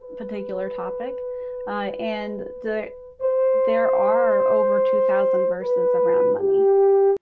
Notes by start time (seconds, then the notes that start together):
0.00 B4
3.20 C5
5.60 B4
6.39 G4